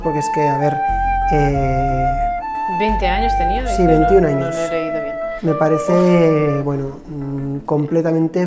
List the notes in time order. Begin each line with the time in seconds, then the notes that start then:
0.00 A5
0.60 G5
1.51 F5
2.40 A5
3.01 G5
3.64 F5
4.20 E5
5.45 D5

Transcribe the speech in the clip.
porque es que, a ver, eh, 20 años tenía. Sí, dice, 21 no, años. No lo he leído bien. me parece, bueno, mm, completamente